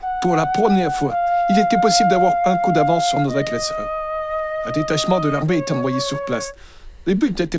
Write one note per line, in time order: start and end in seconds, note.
0.00 1.08 F#5
1.08 3.26 F5
3.27 5.45 D#5
5.46 6.56 C#5